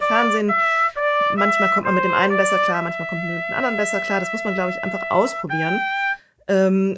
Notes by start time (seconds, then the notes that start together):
0.00 D5
0.47 E5
0.95 D5
1.36 E5
1.83 C5
2.29 D5
2.73 E5
5.48 G5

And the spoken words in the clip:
Fernsehen. Manchmal kommt man mit dem einen besser klar, manchmal kommt man mit dem anderen besser klar. Das muss man, glaube ich, einfach ausprobieren. Ähm,